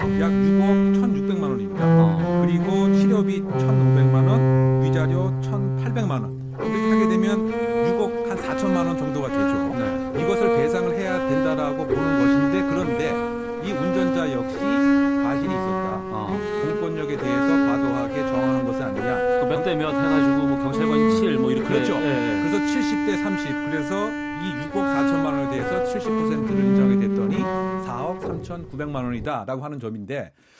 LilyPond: \new Staff \with { instrumentName = "double bass" } { \time 4/4 \tempo 4 = 68 g2 e8 f8 g4 | c2.~ c8 a8~ | a8 ais4 c'4 cis'8 c'8 ais8~ | ais8 c'4 cis'4 ais4 c'8~ |
c'8 cis'4 fis4 gis4 cis'8~ | cis'8 c'4 b4 cis'4 a8~ | a8 d'2.~ d'8 | cis'4 b8 a8 g4 fis4 | }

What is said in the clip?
약 6억 1,600만 원입니다. 어. 그리고 치료비 1,500만 원, 위자료 1,800만 원. 이렇게 하게 되면 6억 한 4천만 원 정도가 되죠. 네. 이것을 배상을 해야 된다라고 보는 것인데 그런데 이 운전자 역시 과실이 있었다. 어. 공권력에 대해서 과도하게 정언한 것은 아니냐. 몇 대몇 해가지고 뭐 경찰관이 7, 뭐 이렇게. 그렇죠. 예, 예. 그래서 70대 30. 그래서 이 6억 4천만 원에 대해서 70%를 인정하게 됐더니 4억 3,900만 원이다라고 하는 점인데